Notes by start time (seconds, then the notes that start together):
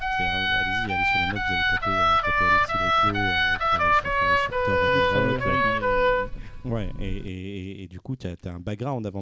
0.00 F#5
0.88 G5
1.35 F#5
1.81 E5
2.22 D5
2.68 E5
3.13 F#5
3.59 E5
3.78 D5
4.04 C#5
4.51 B4
5.39 C#5
5.81 B4